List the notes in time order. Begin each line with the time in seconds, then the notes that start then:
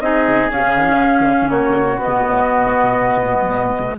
0.00 C4 D#4 G#4 D#5
0.49 C#4 F5
1.49 A#3 F#4 C#5
1.97 B3 D#5